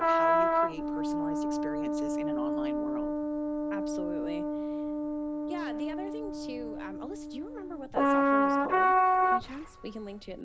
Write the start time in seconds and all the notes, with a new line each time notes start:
0.00 E4
0.70 D4
7.96 C#4
8.69 F#4